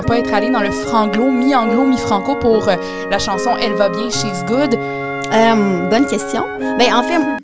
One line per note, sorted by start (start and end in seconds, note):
0.00 0.82 C4
0.00 0.83 D#4
0.00 1.64 G#4
0.00 0.84 D#5
0.82 1.63 C#4
0.82 3.29 C#4
0.82 2.48 F5
1.63 2.45 A#3
1.63 3.28 A#4
2.50 3.29 F#3
2.50 4.12 D#5
3.29 4.11 G#3
3.29 4.11 C4
3.29 7.39 G#4
4.12 5.78 C#3
4.12 6.59 C#4
4.12 6.17 F5
5.78 6.58 C#4
6.18 6.59 F#5
6.58 7.39 C4
6.58 7.39 D#4
6.58 7.39 G#5